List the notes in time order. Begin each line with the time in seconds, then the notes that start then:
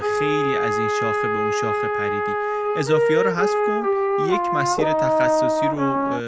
0.00 G#4
2.86 A#4
3.37 G#4
3.83 G4
4.30 F4
4.80 D#4
5.75 C#4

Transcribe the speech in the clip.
خیلی از این شاخه به اون شاخه پریدی. اضافی ها رو حذف کن یک مسیر تخصصی رو